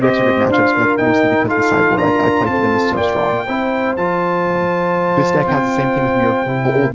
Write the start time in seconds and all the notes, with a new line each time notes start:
0.00 C4 G4 C5 D#5
0.47 D4 F4 F5
0.74 A#4
0.97 D#4 G5
1.48 F4 A4 F5
1.96 D4 A#4 A#5
2.46 C4 A4 A5
2.94 A#3 D5 G5
3.45 C4 E4 C5
3.96 F3 F4 A5
5.46 C4 G5
6.45 C3 E4
6.68 A#4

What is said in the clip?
decks are good matchups, but that's mostly because the sideboard I, I play for them is so strong. Um, this deck has the same thing with miracle, old